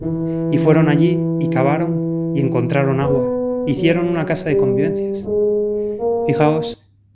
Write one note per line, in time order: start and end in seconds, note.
0.00 3.00 E3
3.01 3.75 B3
3.75 4.48 F#3
4.48 5.23 G3
5.24 5.98 G#3
5.98 6.73 A#3